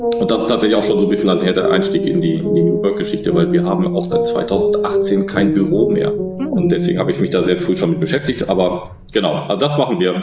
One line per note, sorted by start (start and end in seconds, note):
0.00 0.80 A#3
0.80 1.61 G#3
1.61 2.42 G3
2.42 3.24 G#3
3.27 4.09 F3
4.10 4.51 A#3
4.53 4.89 G#3
4.89 5.31 G3
5.33 5.74 D#3
5.75 6.16 G#3
6.16 6.57 F#3
6.57 6.96 F3
6.96 7.37 C#3
7.38 8.20 F#3